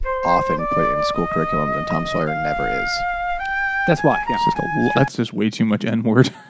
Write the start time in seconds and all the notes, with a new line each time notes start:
0.04 C5
0.58 D5
1.13 D#5
2.26 F5
3.39 G5
3.96 G#5
4.25 A#5
4.54 G#5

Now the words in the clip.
often put in school curriculums, and Tom Sawyer never is. That's why, yeah. it's just a l- that's just way too much N word